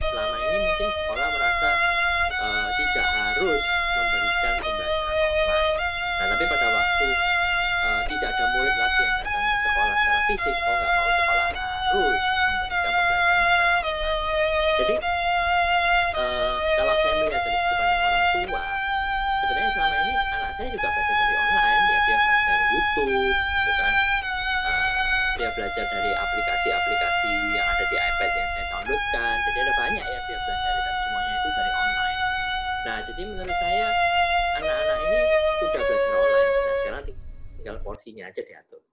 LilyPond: \new Staff \with { instrumentName = "violin" } { \time 4/4 \tempo 4 = 52 dis''4 f''4 fis''4 f''4 | dis''4 f''2 fis''4 | gis''4 f''4 fis''4 f''4 | dis''4 f''4 dis''4 f''4 |
g''2 gis''2 | g''4 fis''4 f''2~ | f''4 gis''4 fis''2~ | fis''4 f''4 dis''4 cis''4 | }